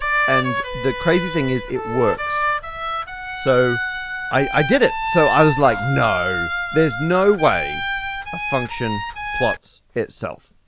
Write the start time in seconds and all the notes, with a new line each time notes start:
0.00 D5
0.43 C#5
0.63 B4
1.74 A4
2.17 D5
2.62 E5
3.06 F#5
4.36 G5
4.81 A5
5.63 F5
7.38 G5
8.25 G#5
8.69 A#5
9.15 G#5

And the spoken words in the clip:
And the crazy thing is, it works. So I, I did it. So I was like, no, there's no way a function plots itself.